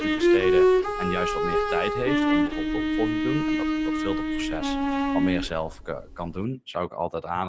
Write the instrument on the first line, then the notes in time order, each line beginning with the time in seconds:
viola
0.00 D#4
0.20 F4
0.39 F#4
0.83 G#4
2.06 D4
2.51 D#4
4.59 C#4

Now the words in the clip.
te besteden en juist wat meer tijd heeft om bijvoorbeeld de opvolging te doen en dat, dat filterproces wat meer zelf kan doen, zou ik altijd